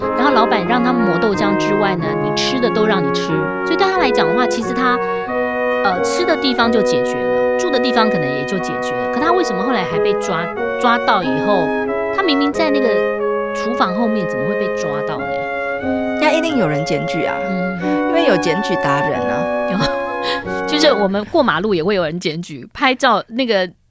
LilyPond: <<
  \new Staff \with { instrumentName = "trumpet" } { \time 4/4 \tempo 4 = 91 gis'4. ais'8 c''4 cis''4~ | cis''4 ais'4 b'4 cis''4 | dis''4 fis''4 dis''2~ | dis''2.~ dis''8 e''8 |
fis''4 gis''4 e''4 dis''4 | cis''4 dis''2 f''4 | fis''4 f''2 fis''8 gis''8 | a''4 gis''2 fis''4 | }
  \new Staff \with { instrumentName = "horn" } { \time 4/4 dis'4 f'4 fis'4 f'4 | gis'4 fis'4 f'4 ais'4 | b'4 cis''8 fis'2~ fis'8~ | fis'4 b'2. |
cis''4 gis'4. ais'8 c''4 | cis''4 c''2 cis''4 | dis''4 cis''2 b'4 | cis''4 d''4 cis''8 b'8 ais'4 | }
  \new Staff \with { instrumentName = "trombone" } { \time 4/4 c'4 cis'4 dis'4 gis4 | cis'2 b4 fis'4~ | fis'4 cis'4 b2~ | b4 fis'2 gis'4 |
fis'4 dis'4 e'8 fis'8 gis'4~ | gis'1~ | gis'2. fis'4~ | fis'2 f'4 cis'4 | }
  \new Staff \with { instrumentName = "tuba" } { \time 4/4 gis8 g8 f4 dis4 cis4 | f4 fis4 gis4 fis4 | b4 ais4 b2~ | b2 ais4 gis4 |
ais4 c'4 cis'4 gis4~ | gis2. cis'4 | c'4 cis'2 d'4 | cis'4 b4 cis'4 fis4 | }
>>